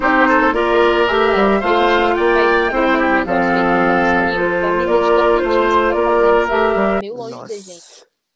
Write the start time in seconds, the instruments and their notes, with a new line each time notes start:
0.00 bassoon C4, clarinet D#4, oboe G4, flute C5
0.28 oboe A4
0.52 bassoon A#3, clarinet F4, oboe A#4, flute D5
1.08 bassoon A3, clarinet G4, flute E5
1.34 bassoon G3
1.60 bassoon A3, clarinet F4, oboe C5, flute F5
2.14 bassoon A#3, oboe D5, flute G5
2.71 bassoon C4, clarinet E4, oboe C5
2.98 oboe G4
3.25 bassoon F3, clarinet C4, oboe A4, flute F5
4.35 clarinet F4, flute C5
4.87 bassoon A#3, oboe A#4, flute D5
5.38 bassoon A3, flute C5, oboe C5
5.91 bassoon A#3, oboe A#4, flute D5
6.48 bassoon A3, clarinet G4, flute E5
6.75 bassoon G3